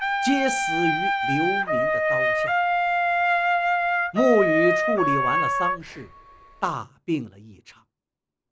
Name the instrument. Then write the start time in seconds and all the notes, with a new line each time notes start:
trumpet
0.00 G5
1.66 D#5
2.47 F5
4.15 D#5
4.97 C#5